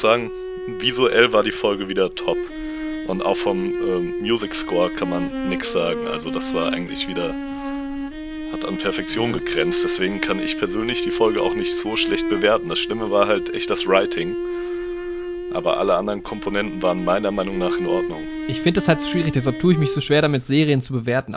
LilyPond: \new Staff \with { instrumentName = "viola" } { \time 4/4 \tempo 4 = 96 fis'2.~ fis'8 f'8 | dis'4 f'2 dis'4 | cis'8 c'8 ais4 c'4 cis'4~ | cis'4 dis'2 f'4 |
dis'4 f'2 e'4 | f'1~ | f'2 dis'2 | f'4 dis'4 d'4 dis'8 g'8 | }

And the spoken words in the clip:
sagen, visuell war die Folge wieder top. Und auch vom ähm, Music Score kann man nichts sagen. Also das war eigentlich wieder, hat an Perfektion Ja. gegrenzt. Deswegen kann ich persönlich die Folge auch nicht so schlecht bewerten. Das Schlimme war halt echt das Writing. Aber alle anderen Komponenten waren meiner Meinung nach in Ordnung. Ich finde das halt so schwierig, deshalb tue ich mich so schwer damit, Serien zu bewerten,